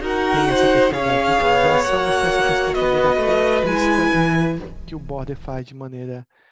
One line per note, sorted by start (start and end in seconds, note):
0.00 0.91 D#4
0.00 0.91 F#4
0.00 0.48 A#4
0.00 0.92 F#5
0.49 0.93 C5
0.92 1.39 C#4
0.92 1.83 G#4
0.92 2.75 C#5
0.92 1.83 F5
1.40 1.85 B3
1.83 2.75 A#3
1.83 3.68 F#4
1.83 2.73 F#5
2.74 3.16 B3
2.74 4.57 B4
2.74 3.65 D#5
3.16 3.62 A3
3.65 4.10 G#3
3.65 4.59 E4
3.65 4.57 G#5
4.13 4.59 E3